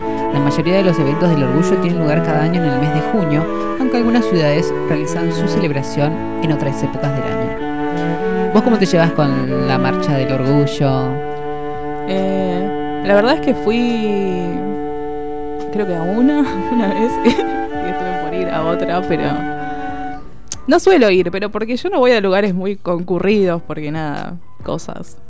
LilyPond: <<
  \new Staff \with { instrumentName = "flute" } { \time 4/4 \tempo 4 = 95 a'8 b'8 cis''4 dis''4 e''4 | fis''4 e''8 d''8 cis''4 b'4~ | b'4 a'2 e''4 | fis''2 cis''4 d''4 |
e''4 fis''2.~ | fis''1~ | fis''2 a''4. g''8 | fis''4 e''4 fis''2 | }
  \new Staff \with { instrumentName = "horn" } { \time 4/4 e'4 a'2 gis'4 | b'2 a'2 | gis'4 e'2 a'4~ | a'2 e'4 fis'4 |
a'1~ | a'1~ | a'1~ | a'1 | }
  \new Staff \with { instrumentName = "viola" } { \time 4/4 cis'8 d'8 e'4 fis'4 b4 | d'4 e'2 fis'4 | e'8 d'8 cis'2. | d'4 a8 b8 cis'8 b8 a8 d'8~ |
d'8 cis'8 d'2.~ | d'1~ | d'2 e'8 d'8 e'4 | d'4 cis'4 d'4 cis'4 | }
  \new Staff \with { instrumentName = "cello" } { \time 4/4 a,4 a8 gis8 fis4 e4 | b8 a8 gis4 a4 d4 | e4 a,2 a4 | d8 e8 fis8 g8 a8 g8 fis4 |
a4 d2.~ | d1~ | d4 d'4 cis'2 | d'4 a4 d2 | }
>>